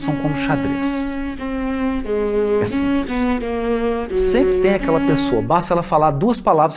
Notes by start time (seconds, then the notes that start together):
0.00 C#4
1.39 C4
2.05 G#3
2.71 C#4
3.08 B3
3.41 A#3
4.10 F#3
4.80 C#4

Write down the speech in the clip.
são como xadrez. É simples. Sempre tem aquela pessoa, basta ela falar duas palavras,